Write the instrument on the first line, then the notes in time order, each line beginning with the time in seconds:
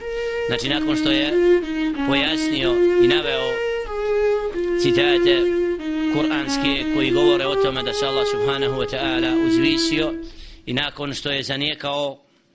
viola
0.00 A#4
0.65 D#4
1.30 F4
1.62 D#4
1.95 C#4
2.26 D#4
2.61 F4
3.22 A#4
3.86 G#4
4.54 F4
5.79 D#4
6.44 C#4
6.79 D#4
7.08 F4
7.43 G4
7.74 G#4
9.00 E4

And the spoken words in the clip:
znači nakon što je pojasnio i naveo citate kuranske koji govore o tome da se Allah subhanahu wa ta'ala uzvisio i nakon što je zanijekao